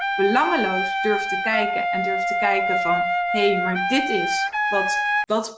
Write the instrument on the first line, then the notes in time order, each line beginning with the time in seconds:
trumpet
0.00 G5
1.51 F5
3.74 G5
4.52 G#5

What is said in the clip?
belangeloos durft te kijken en durft te kijken van, hé, hey, maar dit is wat dat